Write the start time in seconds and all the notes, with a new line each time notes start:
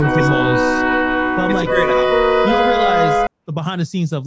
0.00 B2 D#4 F#4 B4
1.64 B3 F#4 B4 D#5
2.09 A#3
2.47 G#3 G#4 F5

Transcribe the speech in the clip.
It was the most, but I'm like, great album. You don't realize the behind the scenes stuff.